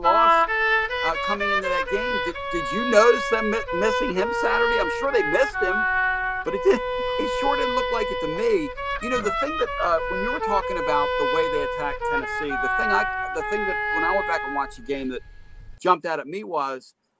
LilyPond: \new Staff \with { instrumentName = "oboe" } { \time 4/4 \tempo 4 = 130 e'4 a'4 b'8 cis''8 d''8 c''8 | b'4 cis''2. | b'4 ais'2 gis'4 | fis'2 b'2~ |
b'2. cis''8 dis''8 | e''8 dis''8 cis''8 b'4 a'8 b'4~ | b'2 ais'8 gis'8 fis'4~ | fis'4 gis'2. | }